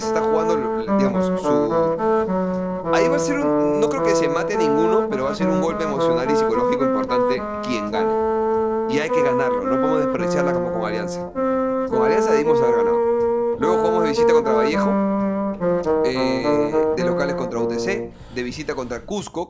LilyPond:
\new Staff \with { instrumentName = "bassoon" } { \time 4/4 \tempo 4 = 106 a4. g8 fis8 d8 e8 a8 | fis4 e4 d4 e4 | a4 gis8 fis8 gis8 e8 a8 b8 | c'8 b8 gis4 a2 |
b4 c'4 f2 | c'4 a4 ais2 | a4 ais8 a8 g4. f8 | dis8 c8 d8 dis8 f4 ais,4 | }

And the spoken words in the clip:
se está jugando, digamos, su, Ahí va a ser un. No creo que se mate a ninguno, pero va a ser un golpe emocional y psicológico importante quien gane. Y hay que ganarlo, no podemos desperdiciarla como con Alianza. Con Alianza debimos haber ganado. Luego jugamos de visita contra Vallejo, eh, de locales contra UTC, de visita contra Cusco,